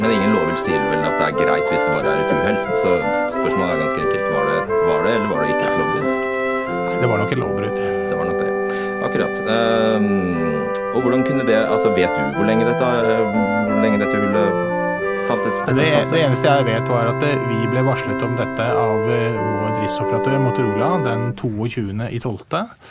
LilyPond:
<<
  \new Staff \with { instrumentName = "trumpet" } { \time 4/4 \tempo 4 = 90 c''4 d''8 e''8 f''4 g''4 | f''4 e''4 d''4 c''4 | d''4 e''4 f''4 d''4~ | d''1~ |
d''8 e''4 f''4 g''4 f''8~ | f''8 e''4 d''2 c''8~ | c''1~ | c''2 b'2 | }
  \new Staff \with { instrumentName = "horn" } { \time 4/4 g'2 c''4 b'4 | c''8 d''8 g'8 c''8 b'4 a'4 | g'2 a'4 g'4~ | g'2.~ g'8 b'8~ |
b'8 c''2 b'4 c''8 | d''4 c''4. b'4 g'8~ | g'1 | a'2 g'2 | }
  \new Staff \with { instrumentName = "trombone" } { \time 4/4 e'4 d'4 c'8 d'8 e'4~ | e'8 d'8 e'16 f'16 g'4 f'8 e'4 | d'4 c'2 b4~ | b2.~ b8 g'8~ |
g'4. c'8 d'8 e'4. | d'8 e'8 g'8 a'8 d'8 g'8 f'8 e'8~ | e'1~ | e'4 d'2. | }
  \new Staff \with { instrumentName = "tuba" } { \time 4/4 c'4 b4 a4 g4 | a8 b8 c'4 g4 a4 | b4 c'4 f4 g4~ | g1~ |
g8 c'4 a4 e4 a8 | b8 c'4 f4 g4 c8~ | c2. c'4 | a4 fis4 g2 | }
>>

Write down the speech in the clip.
Men ingen lovvill sier vel at det er greit hvis det bare er et uhell. Så spørsmålet er ganske enkelt. Var det, var det eller var det ikke et lovbrudd? Nei, det var nok et lovbrudd. Det var nok det, ja. Akkurat. Um, og hvordan kunne det Altså, vet du hvor lenge dette, hvor lenge dette hullet fantes? Det, det, eneste jeg vet, var at eh, vi ble varslet om dette av eh, vår driftsoperatør Motorola den 22.12.